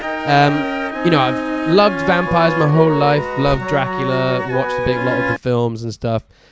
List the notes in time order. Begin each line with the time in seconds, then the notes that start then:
0.00 D#4 A#4 D#5 G5
0.46 C#4
0.90 C4 D#4 G#5
1.78 C#4 F4 C#5
2.24 B3
2.68 A#3 F#4 A#5
3.10 G#3 B4
3.58 F#3 C#5
4.49 B3 B4 G#5
4.94 C#4 F4